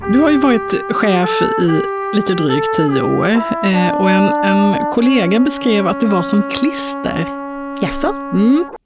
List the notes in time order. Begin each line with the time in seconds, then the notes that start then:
0.01 G4
1.22 A4
1.67 G4
2.48 A4
2.90 G4
3.36 E4
3.72 D4
4.97 C#4